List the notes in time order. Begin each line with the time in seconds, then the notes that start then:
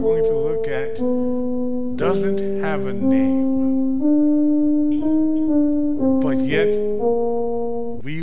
0.00 A3
0.98 B3
2.00 G3
3.00 C4
3.99 D4
5.00 D#4
5.47 D4
5.99 C4
6.50 G#3
6.99 A#3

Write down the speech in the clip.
going to look at doesn't have a name, but yet we